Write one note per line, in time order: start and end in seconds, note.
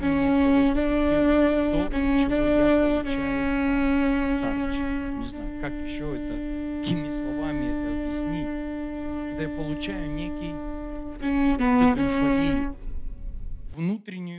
0.00 0.75 C#4
0.75 1.89 D4
1.92 2.29 C#4
2.29 3.04 D4
3.04 5.31 C#4
5.31 11.20 D4
11.21 11.59 C#4
11.59 11.97 B3
11.97 12.72 C#4